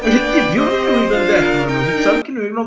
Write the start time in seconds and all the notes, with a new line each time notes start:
0.00 B3 D4 D5 G5
0.55 C4 G4 C5 D#5
1.10 D4 F4 F5
1.40 A#4
1.67 D#4 G5
1.95 D4